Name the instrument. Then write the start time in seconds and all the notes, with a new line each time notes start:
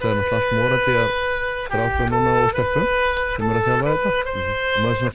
oboe
0.00 B4
1.69 G4
2.10 A4
2.53 B4
3.40 A4
3.85 B4
4.24 C5